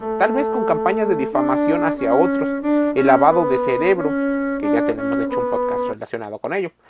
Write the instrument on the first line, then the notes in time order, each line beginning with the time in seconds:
bassoon
0.00 A3
1.32 D4
1.97 C#4
2.62 D4
2.94 C#4
3.29 B3
3.96 C#4
4.61 D4
4.96 C#4
5.28 B3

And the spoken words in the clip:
tal vez con campañas de difamación hacia otros, el lavado de cerebro, que ya tenemos hecho un podcast relacionado con ello,